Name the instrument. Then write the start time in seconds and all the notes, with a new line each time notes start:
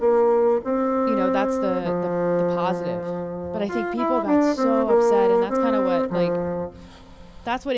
bassoon
0.00 A#3
0.64 C4
1.83 F3
3.67 F4
3.97 E4
4.26 D4
4.56 C4
4.87 A#3
5.48 C4
6.10 F3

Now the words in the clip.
you know, that's the the the positive. But I think people got so upset and that's kind of what like that's what